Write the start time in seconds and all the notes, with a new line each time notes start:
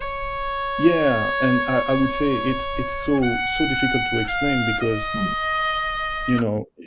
0.00 C#5
3.21 F#5
4.27 F5
4.80 D#5